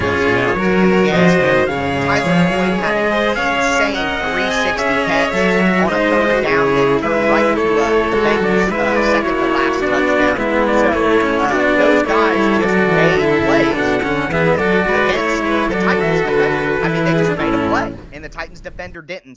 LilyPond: <<
  \new Staff \with { instrumentName = "trumpet" } { \time 4/4 \tempo 4 = 107 cis''2 dis''4 f''4~ | f''4 dis''4 f''4 fis''4 | gis''8 e''8 dis''8 e''4 dis''4 cis''8~ | cis''8 e''4 cis''4. d''8 e''8 |
d''8 cis''4 d''4 e''8 d''8 cis''8~ | cis''8 d''4 cis''4 d''4 e''8~ | e''8 fis''4 e''8 d''4 cis''4 | d''8 e''8 b'2 a'4 | }
  \new Staff \with { instrumentName = "violin" } { \time 4/4 gis'4 ais'4 c''4 cis''4~ | cis''4. c''8 cis''4 dis''4~ | dis''8 cis''2 c''4 gis'8~ | gis'8 b'4 a'2 b'8~ |
b'8 fis'2 e'4.~ | e'8 fis'8 gis'8 a'2~ a'8~ | a'4. gis'8 a'8 b'8 cis''8 b'8 | a'2~ a'8 gis'8 e'4 | }
  \new Staff \with { instrumentName = "cello" } { \time 4/4 f'4 fis'2 gis'4~ | gis'2. ais'8 gis'8~ | gis'4. a'8 fis'8 dis'8 e'16 fis'16 e'8~ | e'2~ e'8 fis'4 e'8~ |
e'4. d'4 b4 a8 | cis'8 d'4 e'4 fis'4 e'8~ | e'8 d'8 cis'8 b8 fis'4 e'4 | fis'2 e'8. d'16 cis'4 | }
  \new Staff \with { instrumentName = "cello" } { \time 4/4 cis'4 fis4 f8 dis8 cis4 | f8 fis8 gis4 cis'4. c'8~ | c'8 cis'4 fis4 gis4 cis8~ | cis8 gis4 a4 gis8 fis8 gis8~ |
gis8 ais4 b4 gis4 a8~ | a8 b4 a8 g8 fis8 e8 d8 | cis8 b,8 d8 e8 fis8 gis8 a8 gis8 | fis8 e8 d4 e4 a,4 | }
>>